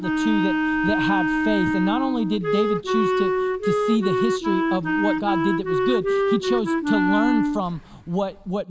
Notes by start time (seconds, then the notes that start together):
0.00 D#4
2.41 G#4
2.84 F#4
3.59 G#4
3.99 F#4
4.40 E4
4.81 D#4
5.23 E4
5.62 F#4
6.02 G4
6.40 F#4
6.62 E4
6.81 D4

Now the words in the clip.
the two that, that had faith. And not only did David choose to, to see the history of what God did that was good, he chose to learn from what, what